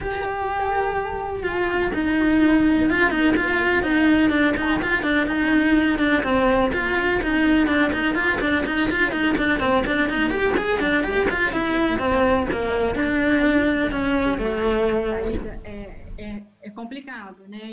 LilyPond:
\new Staff \with { instrumentName = "cello" } { \time 4/4 \tempo 4 = 125 g'2. f'4 | dis'2 f'8 dis'8 f'4 | dis'4 d'8 dis'8 f'8 d'8 dis'4~ | dis'8 d'8 c'4 f'4 dis'4 |
d'8 dis'8 f'8 d'8 dis'8 f'8 dis'8 d'8 | c'8 d'8 dis'8 g'8 gis'8 d'8 g'8 f'8 | e'4 c'4 ais4 d'4~ | d'4 cis'4 a2 | }